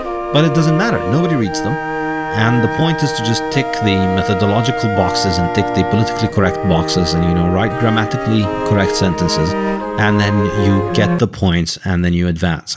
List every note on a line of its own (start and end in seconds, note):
0.00 1.42 A#3
0.00 1.40 F4
0.00 8.41 A#4
0.00 1.43 D5
1.42 3.51 D#3
1.42 4.90 D#4
1.42 3.52 G5
3.52 4.94 A#3
3.52 6.31 F5
4.90 6.31 A#2
4.90 6.30 D4
6.31 7.70 D#3
6.31 8.37 G4
6.31 9.79 D#5
7.70 8.05 D#4
8.08 8.40 C#4
8.37 8.74 C4
8.37 10.47 D#4
8.37 9.10 G#4
8.75 9.10 A#3
9.10 9.46 G#3
9.10 9.80 A#4
9.46 9.80 G3
9.79 10.50 G#3
9.79 11.19 G#4
9.79 10.84 C5
10.50 10.85 G3
10.50 11.19 F4
10.85 11.19 F3
10.85 11.19 C#5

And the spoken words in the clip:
but it doesn't matter. Nobody reads them. And the point is to just tick the methodological boxes and tick the politically correct boxes and, you know, write grammatically correct sentences. And then you get the points and then you advance.